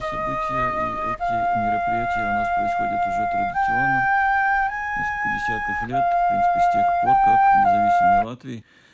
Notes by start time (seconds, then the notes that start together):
0.00 D#5
1.19 F5
3.53 G5
4.68 G#5
5.91 F5
7.05 G5
7.64 F5